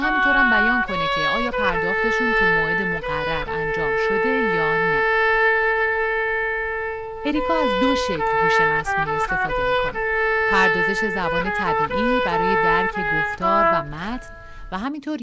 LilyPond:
\new Staff \with { instrumentName = "oboe" } { \time 4/4 \tempo 4 = 139 fis'2 cis''4. b'8 | a'2. b'4 | a'1~ | a'1~ |
a'4 b'2 a'4~ | a'8 g'8 a'8 fis'8 b'4 a'4~ | a'2 b'8 gis'8 a'8 b'8~ | b'8 a'4. gis'4 e'4 | }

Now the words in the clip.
همینطور هم بیان کنه که آیا پرداختشون تو موعد مقرر انجام شده یا نه. اریکا از دو شکل هوش مصنوعی استفاده می‌کنه. پردازش زبان طبیعی برای درک گفتار و متن و همینطور